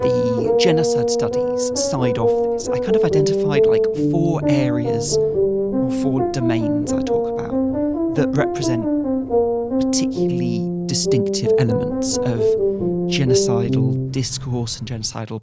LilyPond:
\new Staff \with { instrumentName = "tuba" } { \time 4/4 \tempo 4 = 136 b4 ais2 b4 | cis'8 b8 ais4 b8 a8 g4 | a4 d4 d'4 ais8 a8 | g4 c'4 f'8 e'8 d'8 c'8 |
ais4 c'8 d'8 e'8 c'8 f'8 e'8 | d'8 c'8 ais4 c'4 f4~ | f4 g4 a8 b8 c'8 b8 | a8 g8 f4 g4 c4 | }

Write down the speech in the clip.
the genocide studies side of this, I kind of identified like four areas or four domains I talk about that represent particularly distinctive elements of genocidal discourse and genocidal